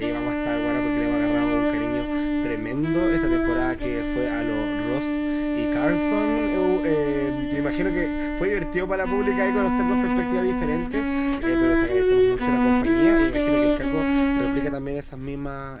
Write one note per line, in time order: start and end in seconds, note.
0.00 2.82 D4
2.82 3.77 E4
3.79 9.03 D4
9.03 10.91 B3
10.91 11.39 C#4
11.42 11.88 E4
11.88 12.36 F#4
12.39 12.84 B3
12.84 13.32 E4
13.32 13.80 D4
13.81 14.76 C#4